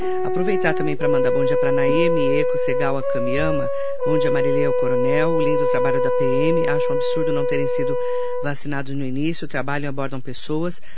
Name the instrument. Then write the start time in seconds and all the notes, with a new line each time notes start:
horn
0.00 F#4
1.00 B4
2.99 C#5
3.99 B4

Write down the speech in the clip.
Aproveitar também para mandar bom dia para Naemi Eco Segal Akamiama, bom dia Marileia Coronel, o lindo trabalho da PM. Acho um absurdo não terem sido vacinados no início, trabalham e abordam pessoas.